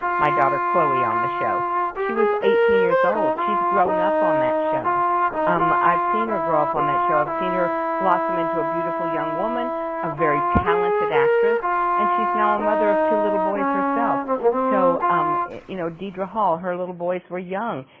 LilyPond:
\new Staff \with { instrumentName = "trombone" } { \time 4/4 \tempo 4 = 124 f'1 | g'8 gis'8 ais'4 c''8 dis'8 f'4 | dis'2 f'4 dis'8 f'8~ | f'4 e'4 f'4 e'4~ |
e'1~ | e'4 f'4 gis'4 ais'4 | f'2 dis'2 | cis'4. c'16 ais16 c'4 f'4 | }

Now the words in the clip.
my daughter Chloe on the show, she was 18 years old. She's grown up on that show. Um, I've seen her grow up on that show. I've seen her blossom into a beautiful young woman, a very talented actress, and she's now a mother of two little boys herself. So, um, you know, Deidre Hall, her little boys were young.